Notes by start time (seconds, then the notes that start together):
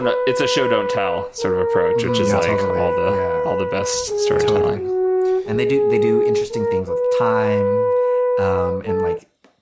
0.00 B4
1.38 A#4
2.06 B4
4.07 G#4
4.75 F#4
5.45 G#4
6.50 A#4
6.86 B4
8.84 A4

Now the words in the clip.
No, it's a show don't tell sort of approach, which is yeah, like totally. all the Yeah. all the best storytelling. Totally. and they do they do interesting things with time um, and like